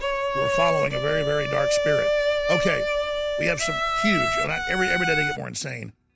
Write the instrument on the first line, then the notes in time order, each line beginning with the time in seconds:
violin
0.00 C#5
0.90 D5
3.59 E5
4.49 F#5